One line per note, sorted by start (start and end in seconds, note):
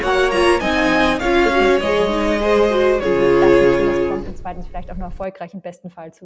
0.00 0.60 A#3
0.00 0.32 F#4
0.00 0.60 C#5
0.00 0.30 F#5
0.30 0.60 F4
0.30 0.59 A#5
0.59 1.20 C4
0.59 1.20 D#4
0.59 1.20 D#5
0.59 1.19 G#5
1.19 1.81 C#4
1.19 1.51 F4
1.19 2.40 C#5
1.19 1.79 F5
1.51 1.81 F#4
1.79 3.01 G#3
1.79 2.08 G#4
1.79 3.00 D#5
2.08 2.38 D#4
2.40 2.69 G#4
2.40 3.02 C5
2.69 3.00 F#4
3.00 4.23 C#3
3.00 4.24 F4
3.00 4.22 G#4
3.00 4.20 C#5